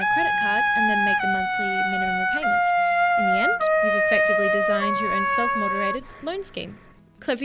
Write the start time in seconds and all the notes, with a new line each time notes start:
0.00 G#5
1.19 F#5
2.41 F5
3.59 D#5
4.79 C#5